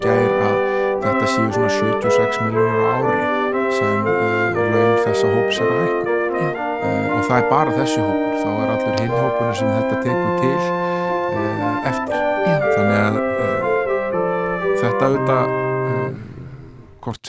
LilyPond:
<<
  \new Staff \with { instrumentName = "trumpet" } { \time 4/4 \tempo 4 = 119 d''2 e''4 d''4 | e''4 c''4 d''4 e''4 | f''4 d''4 dis''2 | d''8 dis''8 f''2 g''4~ |
g''1 | a''1 | g''4 f''4 e''4 f''8 e''8 | d''2 c''2 | }
  \new Staff \with { instrumentName = "horn" } { \time 4/4 g'2.~ g'8 a'8 | b'4 a'4. g'4. | f'2 g'4 f'4~ | f'4 ais'2.~ |
ais'4 c''4 d''4 c''4~ | c''2. f''8 e''8 | d''2 c''2~ | c''4 b'4 g'2 | }
  \new Staff \with { instrumentName = "trombone" } { \time 4/4 b2 c'4 d'4 | b4 e'4 d'4 c'4~ | c'4 ais2 c'4 | ais8 c'8 d'8 dis'8 f'8 d'8 dis'4~ |
dis'2 f'4 e'4 | f'2~ f'8 g'8 f'8 e'8 | d'4 g'2 f'8 g'8 | a'4 g'8 f'8 dis'2 | }
  \new Staff \with { instrumentName = "tuba" } { \time 4/4 g2 c'4 g4 | gis4 a4 b4 c'4 | a4 ais4 g4 a4 | ais4. c'8 d'8 ais8 dis'4 |
d'4 c'4 ais4 c'4 | f2 f'8 e'8 d'8 c'8 | b8 g8 a8 b8 c'8 b8 a8 g8 | f4 g4 c2 | }
>>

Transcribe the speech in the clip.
gær að þetta séu svona 76 miljónur ári sem uh, laun þessa hóps er að hækkum. Uh, og það er bara þessi hópur. Þá er allur hinn hópunur sem þetta tekur til uh, eftir. Já. þannig að þetta auðvitað hvort